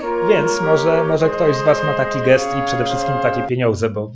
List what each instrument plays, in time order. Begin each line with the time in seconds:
0.00 bassoon A#3, clarinet F4, oboe A#4, flute C#5
0.60 clarinet G4
1.18 bassoon G#3, clarinet G#4, oboe C5, flute D#5
2.32 bassoon C#3, oboe C#5, flute F5
2.88 oboe C5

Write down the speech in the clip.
Więc może, może ktoś z Was ma taki gest i przede wszystkim takie pieniądze, bo